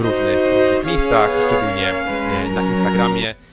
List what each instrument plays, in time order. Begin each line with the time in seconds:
0.00 cello D#4, viola F#4, violin C5 D#5
0.83 cello C#4, viola G#4, violin C#5 F5
1.22 cello B3
1.62 cello A#3, viola C#4
2.06 cello G#3, violin B4
2.44 cello F#3, violin A#4 A#5